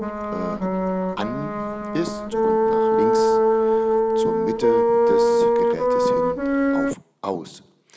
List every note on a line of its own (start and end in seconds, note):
0.00 0.58 G#3
0.59 1.16 F#3
1.17 2.30 G#3
2.30 4.60 A3
4.60 5.75 A#3
5.77 6.35 B3
6.35 6.93 C#4